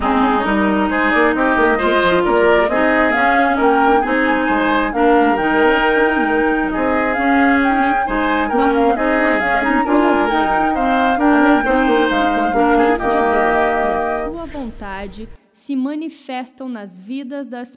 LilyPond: <<
  \new Staff \with { instrumentName = "flute" } { \time 4/4 \tempo 4 = 134 gis'4 ais'4 c''8 d''8 dis''4~ | dis''4 d''4 dis''4 f''4 | g''4 gis''2 f''4 | g''2. dis''4 |
f''4 g''4 gis''4 g''8 f''8 | dis''4 f''8 ais''8 gis''4 g''4 | f''4 g''2 f''4~ | f''4 dis''2. | }
  \new Staff \with { instrumentName = "oboe" } { \time 4/4 dis'2 gis'4 g'4 | c''4 ais'4 gis'2 | ais'4 gis'4 c''4 ais'4~ | ais'2. gis'4~ |
gis'2 c''4 ais'4 | gis'2 ais'2 | c''4 ais'4 c''2 | ais'8 gis'8 g'2. | }
  \new Staff \with { instrumentName = "clarinet" } { \time 4/4 c'4 dis'2. | f'2 dis'4 cis'4~ | cis'4 dis'2 d'4 | dis'1 |
cis'2 dis'4 cis'4 | dis'4 cis'8 dis'8 f'4 dis'4 | c'4 d'4 dis'2 | d'4 ais2. | }
  \new Staff \with { instrumentName = "bassoon" } { \time 4/4 gis4 g4 gis8 ais8 c'8 ais8 | gis8 f8 ais4 c'4 cis'4 | ais4 c'4 gis4 ais4 | dis2. c'4 |
cis'2 gis4 ais4 | c'4 cis'4 d'4 dis'4~ | dis'4 d'4 c'8 ais8 gis4 | ais4 dis2. | }
>>